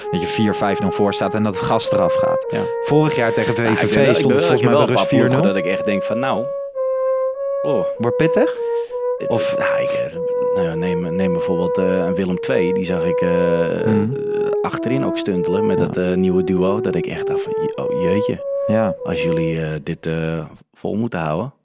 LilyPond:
\new Staff \with { instrumentName = "horn" } { \time 4/4 \tempo 4 = 98 gis'2~ gis'8 ais'8 c''4 | ais'2 gis'2 | cis''2. c''4 | cis''4 b'4 ais'8 b'8 cis''4~ |
cis''8 b'4 ais'8 b'2 | ais'4 b'4. a'8 gis'4 | e'4 a'4 fis'2 | g'8 a'8 b'4 cis''4 b'4 | }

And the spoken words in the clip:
Dat je 4-5-0 voor staat en dat het gas eraf gaat. Ja. Vorig jaar tegen Ja, VVV stond het volgens mij wel rust 4-0. ploegen dat ik echt denk van, nou... Oh, Wordt pittig? Of- nou, ik, eh, nou ja, neem, neem bijvoorbeeld eh, een Willem II. Die zag ik eh, Mhm. achterin ook stuntelen met Ja. dat nieuwe duo. Dat ik echt dacht van, oh, jeetje. Ja. Als jullie dit vol moeten houden.